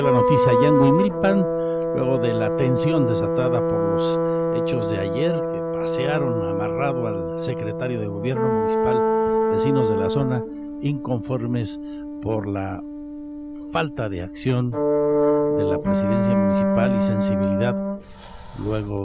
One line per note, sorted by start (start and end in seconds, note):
0.00 1.07 B3
1.08 8.31 E3
8.33 10.44 A3
10.44 14.71 D4
14.71 15.78 D3
15.84 17.98 G3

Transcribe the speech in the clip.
la noticia. Allá en Huimilpan, luego de la tensión desatada por los hechos de ayer que pasearon amarrado al secretario de gobierno municipal, vecinos de la zona inconformes por la falta de acción de la presidencia municipal y sensibilidad luego